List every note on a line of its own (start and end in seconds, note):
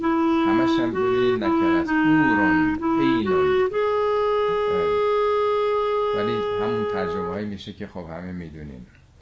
0.00 0.91 E4
0.91 1.37 F#4
1.40 1.84 E4
1.84 2.77 D#4
2.78 3.23 E4
3.23 3.69 F#4
3.70 7.38 G#4